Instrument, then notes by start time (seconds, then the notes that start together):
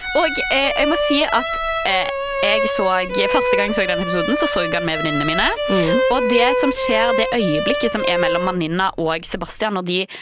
violin
0.00 F#5
0.62 D5
1.27 E5
1.87 C#5
3.09 B4
3.67 D5
4.93 E5
5.56 D5
5.86 C5
6.12 B4
6.74 C5
7.38 D5
7.96 C5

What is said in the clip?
Og eh, jeg må si at eh, jeg så, Første gang jeg så denne episoden, så så jeg den med venninnene mine. Mm. Og det som skjer, det øyeblikket som er mellom Maninna og Sebastian, når de